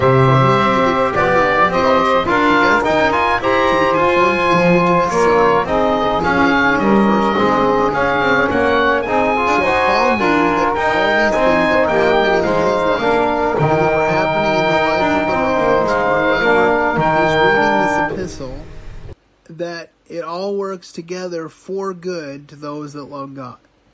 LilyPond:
<<
  \new Staff \with { instrumentName = "oboe" } { \time 4/4 \tempo 4 = 106 e''2 d''4 dis''4 | f''4 g''8 gis''8 ais''4 gis''4~ | gis''4 cis''4 dis''4 f''4 | dis''2 f''4 fis''4 |
gis''2. g''4 | gis''4 g''4 f''2 | g''1 | f''2 g''2 | }
  \new Staff \with { instrumentName = "saxophone" } { \time 4/4 c''2 d''4 c''4 | ais'2 c''2~ | c''4 ais'4 gis'2 | ais'4 gis'2 cis''4 |
gis'4 c''4 ais'2 | c''4 g'4 c''4 ais'4~ | ais'2. c''4~ | c''4 ais'2. | }
  \new Staff \with { instrumentName = "trombone" } { \time 4/4 g'1 | f'4 dis'8 f'8 g'4 f'4~ | f'2 dis'4 cis'4~ | cis'4 c'4 cis'2 |
dis'8 f'8 fis'4 f'4 dis'4~ | dis'2. d'4 | dis'1~ | dis'4 d'4 dis'4 d'4 | }
  \new Staff \with { instrumentName = "double bass" } { \time 4/4 c4 c'4 b4 c'4 | d'4 dis'4 e'4 f'4 | f4 ais4 c'4 cis'4 | g4 gis4 cis'8 c'8 ais4 |
c'8. d'16 dis'4 d'4 dis'4 | c'4 ais4 gis4 ais4 | dis2 dis'8 d'8 c'8 ais8 | gis4 ais4 dis2 | }
>>